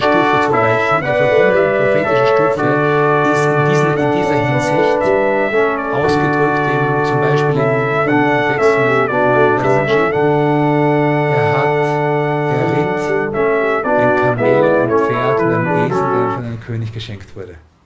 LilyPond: <<
  \new Staff \with { instrumentName = "trumpet" } { \time 4/4 \tempo 4 = 117 d''4 e''4 fis''4 e''4~ | e''4 d''2~ d''8. fis''16~ | fis''4.~ fis''16 e''4. d''8.~ | d''2~ d''8. e''4 fis''16~ |
fis''8. e''4 d''4 e''4 fis''16~ | fis''1~ | fis''2 e''4 d''4 | e''8 d''8 cis''4 b'4 a'4 | }
  \new Staff \with { instrumentName = "horn" } { \time 4/4 a'2 d''2 | cis''4 a'2.~ | a'8. b'2 a'4~ a'16~ | a'1~ |
a'4~ a'16 g'8 fis'4 b'8 a'8.~ | a'1~ | a'2~ a'8 g'8 fis'4 | e'4. a'4 gis'8 fis'4 | }
  \new Staff \with { instrumentName = "trombone" } { \time 4/4 fis'4 e'4 b'2 | a'4 fis'2~ fis'8. d'16~ | d'2~ d'8. cis'4 fis'16~ | fis'2~ fis'8. e'4 d'16~ |
d'8. cis'4 d'4. cis'8 d'16~ | d'1~ | d'2 cis'4 d'4 | b4 cis'8 e'4 d'8 cis'4 | }
  \new Staff \with { instrumentName = "tuba" } { \time 4/4 d'4 cis'4 b8 a8 g4 | a4 d2~ d8. d'16~ | d'16 cis'8 b8 a8 g4 a4 d16~ | d2~ d8. cis'4 d'16~ |
d'8. a4 b8 a8 g8 a8 d16~ | d1~ | d8 e8 fis8 g8 a4 b4 | gis4 a4 e4 fis4 | }
>>